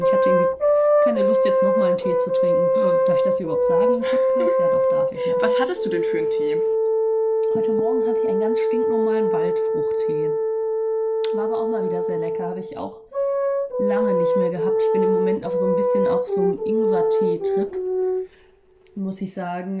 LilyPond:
\new Staff \with { instrumentName = "horn" } { \time 4/4 \tempo 4 = 105 c''4 d''4 c''4. b'8 | c''2 b'4 c''4~ | c''4 b'4 a'2~ | a'1~ |
a'1~ | a'2. cis''4 | b'4. a'4. b'4~ | b'8 g'8 a'4. g'8 fis'4 | }